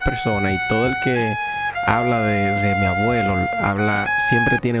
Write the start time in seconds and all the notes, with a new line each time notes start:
0.00 F#5
1.14 G#5
1.74 F5
3.77 F#5
4.05 G#5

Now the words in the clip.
personas y todo el que habla de, mi abuelo, habla, siempre tiene